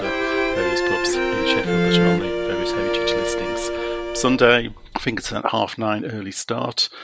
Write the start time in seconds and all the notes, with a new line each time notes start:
0.00 E4 G4 C5 G5
0.55 F4 A5
1.11 C4 A#4 G5
1.36 E4
1.64 F3 F4 A4 F5
2.19 A#3 A#4 D5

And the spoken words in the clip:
uh, various pubs in Sheffield that are on the various heritage listings. Sunday, I think it's at half nine early start.